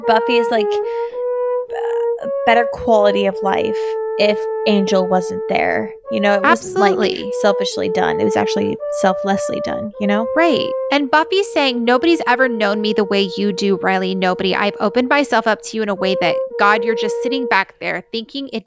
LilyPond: \new Staff \with { instrumentName = "horn" } { \time 4/4 \tempo 4 = 109 ais'4 gis'8 ais'8 b'4 ais'4 | cis''4 b'4 a'2~ | a'2. cis''4 | fis'4 b'4 a'2 |
d''2 c''2 | ais'1~ | ais'1~ | ais'4 c''4 ais'2 | }